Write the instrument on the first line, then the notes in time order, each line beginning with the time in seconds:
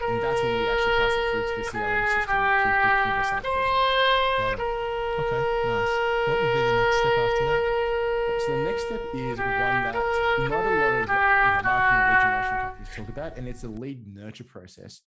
oboe
0.00 A#4
1.73 G#4
2.27 G4
3.43 C5
4.57 A#4
9.37 G4
9.94 A#4
10.50 A4
11.07 G4
11.63 F#4